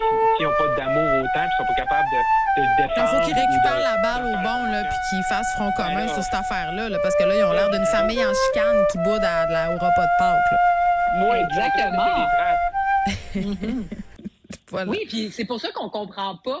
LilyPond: \new Staff \with { instrumentName = "flute" } { \time 4/4 \tempo 4 = 146 a'4 d''4 e''4 fis''4~ | fis''8 g''8 a''4 g''4 e''4 | fis''4 e''4 fis''2~ | fis''1~ |
fis''8. d''2 e''4 c''16~ | c''8. d''4 e''2 f''16~ | f''1 | g''4 f''2 g''4 | }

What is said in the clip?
si, n'ont pas d'amour autant puis sont pas capables de, de le défendre. Il faut qu'ils récupèrent la balle au bon là puis qu'ils fassent front ben commun sur cette affaire là, parce que là ils ont l'air d'une famille en chicane qui boude à, la, au repas de Pâques là. Oui, exactement. Oui, puis c'est pour ça qu'on comprend pas.